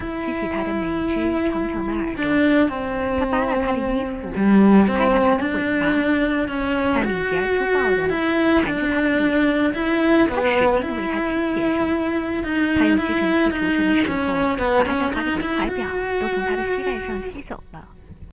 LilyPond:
\new Staff \with { instrumentName = "cello" } { \time 4/4 \tempo 4 = 111 e'1 | d'4 c'2. | g4 c'4 d'2 | cis'4 fis'2 e'4 |
d'2 e'4 b4 | e'2. dis'4 | e'4 dis'4 cis'4 b8 cis'8 | dis'8 e'8 fis'2. | }